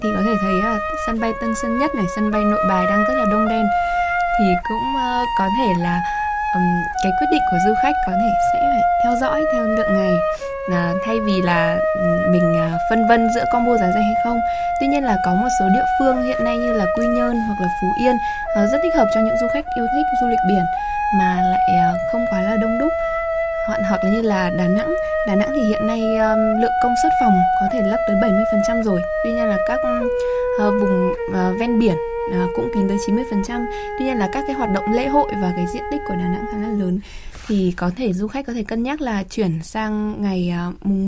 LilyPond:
\new Staff \with { instrumentName = "flute" } { \time 4/4 \tempo 4 = 52 dis''4 cis''4 dis''4 f''4 | ais''4 gis''4 fis''4 f''4 | dis''4 cis''4 dis''4 f''4~ | f''4 fis''4 dis''4 gis''4 |
e''4 fis''4 gis''8 fis''8 e''4~ | e''4 dis''4. e''8 fis''4 | e''4 dis''4 b'4 ais'4~ | ais'4 gis'2. | }